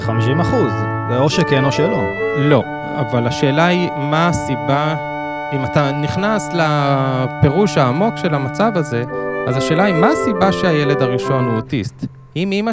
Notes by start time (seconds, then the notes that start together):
0.00 A2 C#4 E4 A4
1.29 F#3 D4 A4 D5
1.71 G3 B4 E5
2.16 A3 C#4 A4
2.58 D3 D4 F#5
9.07 B3 G4 D5
9.48 C4 E5
9.72 B3
9.92 A3 A4
10.15 G3
10.34 D5
10.40 F3
10.79 G3 B3 G4
11.22 C3 E4 C5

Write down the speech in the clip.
50 אחוז. זה או שכן או שלא. לא, אבל השאלה היא, מה הסיבה, אם אתה נכנס לפירוש העמוק של המצב הזה, אז השאלה היא, מה הסיבה שהילד הראשון הוא אוטיסט? אם אימא